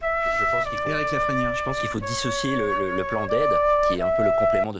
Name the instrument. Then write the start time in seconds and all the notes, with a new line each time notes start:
flute
0.01 E5
0.64 D5
2.01 C#5
3.28 D5
3.98 E5